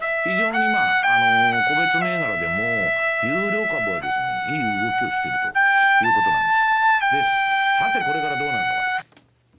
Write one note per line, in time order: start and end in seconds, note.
0.00 0.50 E5
0.53 1.03 F#5
1.03 1.52 G5
1.52 2.01 F#5
2.01 4.01 E5
4.01 5.51 F#5
5.54 6.03 G5
6.03 7.01 A5
7.01 8.00 G5
8.00 9.00 F#5